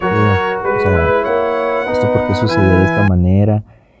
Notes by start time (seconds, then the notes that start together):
0.00 F#3 F#4 A#4 C#5
0.63 G#3 B4
0.94 E4
1.22 A#3 C#5 F#5
1.84 B3 D#4 B4
2.47 E3 E4 G#5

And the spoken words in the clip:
qué? O sea, ¿esto por qué sucedió de esta manera?